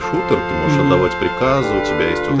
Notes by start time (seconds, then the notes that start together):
0.00 F3 A4 C5 F5
1.56 D3 G4 B4
1.99 F4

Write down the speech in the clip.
шутер, ты можешь mm-hmm. отдавать приказы, у тебя есть вот